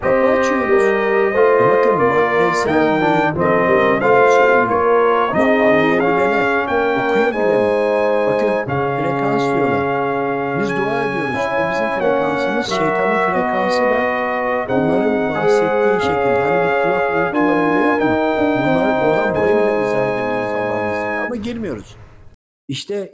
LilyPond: <<
  \new Staff \with { instrumentName = "trumpet" } { \time 4/4 \tempo 4 = 90 dis''2. d''4 | g''4 dis''4 f''4 cis''4 | dis''4 f''4 g''4 gis''4~ | gis''4 f''2. |
gis''2 fis''4 e''4 | dis''2 fis''2 | f''2 gis''4 g''4~ | g''4 gis''2. | }
  \new Staff \with { instrumentName = "horn" } { \time 4/4 c''4 ais'4 c''4 ais'4~ | ais'4 a'8 ais'8 c''4 ais'4 | gis'2 ais'4 c''4~ | c''4 gis'2.~ |
gis'4 cis''2 ais'4 | b'2 gis'4 c''4 | cis''2 ais'2 | c''1 | }
  \new Staff \with { instrumentName = "trombone" } { \time 4/4 g'2 f'2 | dis'8 d'8 c'4 f'2 | dis'4 cis'2 dis'4~ | dis'4 cis'2.~ |
cis'4 e'4 cis'4 fis'4~ | fis'2 dis'4 gis'4~ | gis'2 f'4 dis'4~ | dis'1 | }
  \new Staff \with { instrumentName = "tuba" } { \time 4/4 c'4 g4 a4 ais4 | dis4 f8 g8 a4 ais4 | c'4 cis'4 ais4 gis4~ | gis4 cis2.~ |
cis4 cis'4 ais4 fis4 | b2 c'4 gis4 | cis'2 d'4 dis'8 d'8 | c'8 ais8 gis2. | }
>>